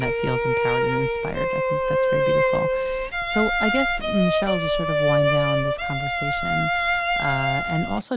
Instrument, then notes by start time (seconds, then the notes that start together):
violin
0.00 A#4
1.33 C5
3.11 F5
4.00 D#5
4.46 D5
5.77 F5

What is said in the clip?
that feels empowered and inspired. I think that's very beautiful. So, I guess, Michelle, as we sort of wind down this conversation, uh, and also